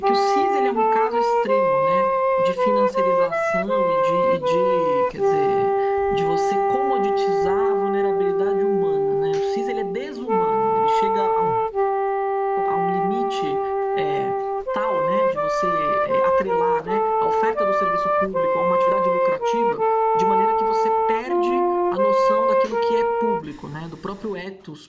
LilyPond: \new Staff \with { instrumentName = "saxophone" } { \time 4/4 \tempo 4 = 82 g'4 a'8 ais'8 c''4. b'8 | c''8 e''8 c''4 b'4 g'4~ | g'1~ | g'2 a'2 |
g'1 | c''4 d''4 c''8 ais'8 a'4 | d''4 c''4. ais'8 a'4~ | a'4 f'4 c''4 ais'4 | }